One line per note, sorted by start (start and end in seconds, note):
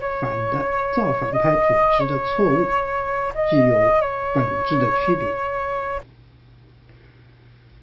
0.00 1.32 C#5
1.32 1.99 D#5
1.99 3.32 C#5
3.34 4.01 D#5
4.01 6.01 C#5